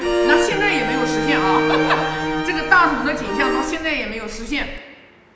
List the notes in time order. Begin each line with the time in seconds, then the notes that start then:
0.00 A#3 F4 D5 A#5
0.47 D#3 D#4 A#4 G5
3.24 D#4 G4 A#5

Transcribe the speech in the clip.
那现在也没有实现啊，这个大同的景象到现在也没有实现。